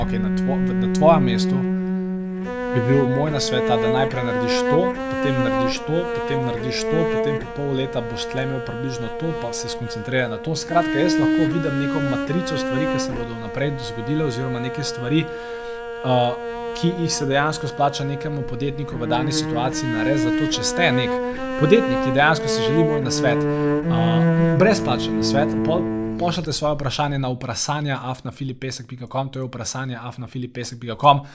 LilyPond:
\new Staff \with { instrumentName = "cello" } { \time 4/4 \tempo 4 = 73 fis2. b4 | a4 b4 c'4 ais4 | a4 ais2.~ | ais4 dis'4 cis'4 c'4 |
ais1~ | ais2. dis4 | dis'4 b4 c'4 a4 | d4 e4 a,2 | }